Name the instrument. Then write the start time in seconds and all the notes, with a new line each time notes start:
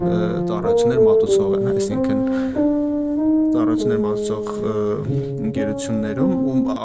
tuba
0.00 F3
0.64 A#3
0.94 A3
1.26 G3
1.90 C4
2.55 D4
3.17 D#4
3.78 G#3
5.08 C#3
5.55 C#4
6.16 C4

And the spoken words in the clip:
ծառայություններ մատուցող են, այսինքն ծառայություններ մատուցող ընկերություններում ու